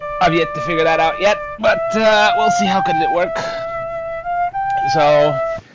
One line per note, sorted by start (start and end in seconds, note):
0.00 1.59 D5
1.61 2.13 E5
2.13 2.64 F5
2.64 3.17 G5
3.20 4.23 E5
4.23 4.50 F5
4.53 5.05 G5
5.05 5.58 E5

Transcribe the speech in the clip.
I've yet to figure that out yet, but uh, we'll see how could it work. So